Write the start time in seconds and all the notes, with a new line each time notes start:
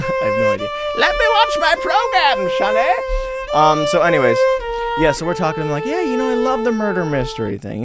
0.00 C5
0.58 D5
1.74 C5
3.47 D5
4.03 C5
4.59 A#4
5.22 A4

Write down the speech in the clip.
I have no idea. Let me watch my program, Sonny. Um, so, anyways yeah, so we're talking like, yeah, you know, I love the murder mystery thing.